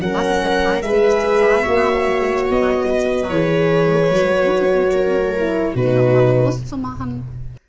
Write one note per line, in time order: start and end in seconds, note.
0.00 0.82 F#3
0.00 0.82 C#4
0.00 0.85 A#4
0.00 0.81 F#5
0.81 1.64 G#3
0.81 1.64 G#4
0.81 1.62 B4
0.81 2.46 E5
1.62 2.49 A#3
1.62 3.28 F#4
1.62 2.85 C#5
2.49 3.29 B3
2.49 3.29 D#5
2.89 4.92 B4
3.29 4.10 E3
3.29 4.13 G#4
3.29 5.75 C#5
4.10 5.74 F#3
4.10 5.36 F#4
4.92 5.73 A#4
5.36 5.75 E4
5.73 6.57 B2
5.73 6.58 D#4
5.73 6.55 F#4
5.73 6.58 B4